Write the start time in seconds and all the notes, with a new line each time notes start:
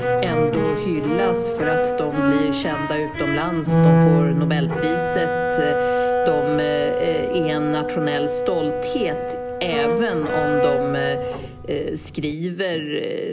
0.00 B3
0.28 A#3
0.55 G#3
1.06 A#3
1.61 B3
2.12 C#4
2.62 D#4
3.14 E4
3.66 E3
4.74 B3
9.70 A#3
10.27 B3